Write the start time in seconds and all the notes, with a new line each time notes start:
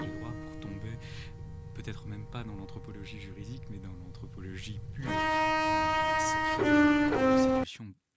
0.00 D#3
5.07 D#4
6.62 D4
7.14 C4